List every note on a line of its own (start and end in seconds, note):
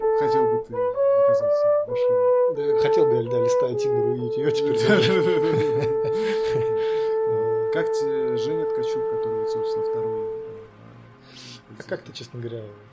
0.00 0.66 A4
0.72 0.94 B4
0.94 1.40 C#5
1.40 1.86 D5
1.87 2.55 B4
2.55 3.24 A4
3.25 3.71 B4
3.71 4.17 G#4
4.18 10.70 A4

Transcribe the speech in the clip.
Хотел бы ты оказаться в машине. Да, Хотел бы я, да, листая Тиндер, увидеть ее теперь. Вот. Как тебе Женя Ткачук, который, собственно, второй... э, А как ты, честно говоря,